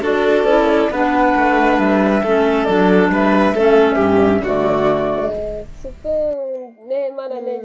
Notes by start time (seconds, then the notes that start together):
0.00 D4 F#4 A4 D5
0.44 C#4 E4
0.89 B3 D4 B4 F#5
1.35 A3
1.78 G3 E5
2.22 A3 C#4 A4
2.64 F#3 D4 D5
3.10 G3 B4 E5
3.54 A3 C#4 A4
3.95 G2 G4
4.42 D3 A3 F#4 D5